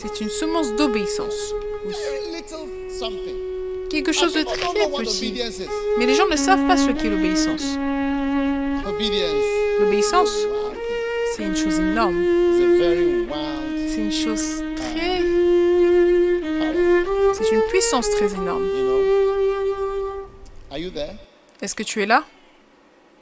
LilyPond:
\new Staff \with { instrumentName = "viola" } { \time 4/4 \tempo 4 = 95 gis'1 | fis'1~ | fis'4 gis'4 cis'4 dis'4 | cis'2 gis'2~ |
gis'4 ais'4 dis'4 f'4~ | f'4 dis'2. | f'2 dis'8 f'8 g'8 a'8 | ais'8 gis'8 g'2. | }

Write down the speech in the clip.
C'est une semence d'obéissance. Oui. Quelque And chose de très petit. Mais les gens ne savent pas ce qu'est l'obéissance. L'obéissance, c'est une chose énorme. C'est une chose très... power. C'est une puissance très énorme. Est-ce que tu es là?